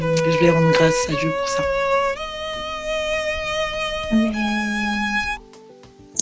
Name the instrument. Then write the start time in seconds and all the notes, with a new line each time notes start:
violin
0.00 B4
1.11 C#5
2.15 D#5
4.33 G#5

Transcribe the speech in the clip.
je voulais rendre grâce à Dieu pour ça. Amen.